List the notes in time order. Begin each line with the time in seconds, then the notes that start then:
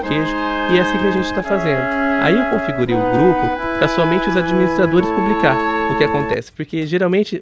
0.00 G#3 D#4 C5 G#5
1.43 C#4 G#4 E5
2.86 B3 D#4 B4 F#5
3.55 E4 G#5
4.26 E3
4.97 A3 C#5 A5